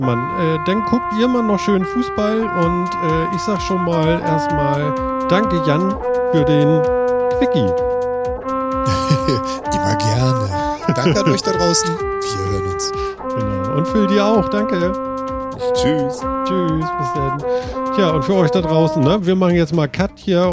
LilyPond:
\new Staff \with { instrumentName = "trombone" } { \time 4/4 \tempo 4 = 100 f'2. g'4 | f'2~ f'8 dis'8 d'4 | c'2 b2~ | b2 c'2 |
d'4 c'8 d'8 e'8 c'8 a'4 | g'2 c'2~ | c'2 b4 c'4 | f'4 b8 c'4 b8 dis'4 | }